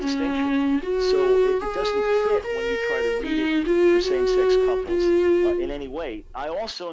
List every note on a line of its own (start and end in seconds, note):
0.00 0.81 C#4
0.82 1.60 F#4
1.60 2.41 G#4
2.43 3.23 A#4
3.23 3.63 D#4
3.66 4.03 F4
4.03 4.84 F#4
4.88 5.69 F4